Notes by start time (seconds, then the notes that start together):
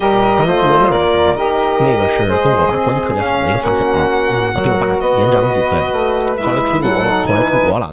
0.00 G3 G4 A#4 D#5
0.45 A3 F4 C5
0.89 A#3 A#4 D5
1.34 D#3 G4 D#5
2.26 G#3 G#4 C5
2.70 C4 G#4
3.18 C#4 F5
3.62 A#3 F#4 F#5
4.53 F#3 F#4 A#4
5.00 B3 B4 D#5
5.92 A3
6.36 G#3 E4 E5
6.81 F#3 A4 F#5
7.05 D#4
7.26 E3 B4 G#5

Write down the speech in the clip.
嗯。当时住在那儿的时候，那个是跟我爸关系特别好的一个发小。啊，嗯，比我爸年长几岁，后来出国了，后来出国了。